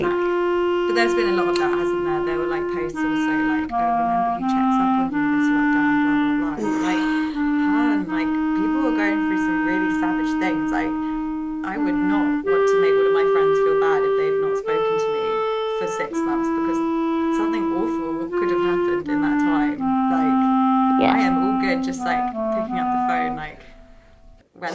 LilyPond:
\new Staff \with { instrumentName = "clarinet" } { \time 4/4 \tempo 4 = 82 f'1 | dis'4 ais4 c'4 d'4~ | d'4 dis'4 d'4 dis'4~ | dis'1 |
d'4 g'2. | a'2 e'2~ | e'4 f'4 d'4 c'4~ | c'2 b8 a8 b4 | }